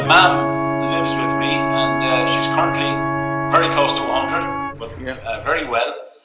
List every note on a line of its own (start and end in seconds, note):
0.00 4.74 C#3
0.00 4.74 C#4
0.00 4.74 E4
0.00 4.79 C#5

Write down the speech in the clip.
mom lives with me, and she's currently very close to 100, but yeah. uh, very well.